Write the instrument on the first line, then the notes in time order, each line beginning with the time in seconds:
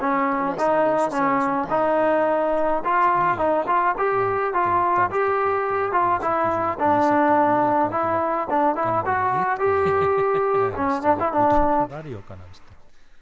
trombone
0.00 C#4
0.58 D#4
1.11 C#4
1.70 D#4
2.84 F4
3.37 D#4
3.66 F4
3.97 G4
4.53 F4
5.10 G4
5.92 F4
6.21 E4
6.79 D4
7.91 E4
8.50 D4
8.75 E4
9.05 F#4
9.59 G4
10.75 C#4
11.02 D4
11.19 E4
11.32 D4